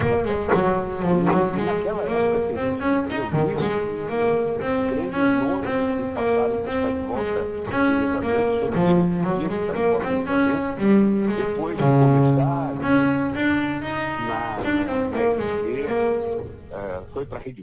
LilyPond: \new Staff \with { instrumentName = "double bass" } { \time 4/4 \tempo 4 = 117 ais8 gis8 fis4 f8 fis8 gis4 | ais4 c'8 cis'8 dis'8 dis8 gis4 | ais4 c'4 cis'4 c'4 | ais4 c'4 gis4 cis'4 |
ais4 f4 fis8 gis8 ais8 c'8 | cis'4 g4 gis4 cis4~ | cis4 cis'4 d'4 dis'4~ | dis'8 d'8 c'8 ais8 gis4 ais4 | }